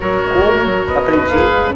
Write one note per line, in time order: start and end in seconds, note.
0.00 0.23 F#3
0.00 1.30 F#4
0.00 1.08 A#4
0.00 0.87 C#5
0.25 0.45 G#3
0.45 0.65 A#3
0.65 0.85 F#3
0.85 1.29 B3
0.85 1.28 D#5
1.10 1.73 B4
1.28 1.51 A#3
1.28 1.73 G#4
1.28 1.71 F5
1.52 1.73 G#3